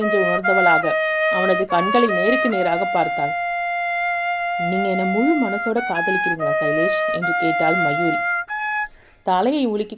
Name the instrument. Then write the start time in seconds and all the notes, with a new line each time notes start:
trumpet
0.00 D#5
0.43 F5
0.82 D#5
1.69 C#5
2.08 D#5
2.50 F5
5.76 F#5
5.94 G#5
6.39 D#5
7.21 F5
8.47 G#5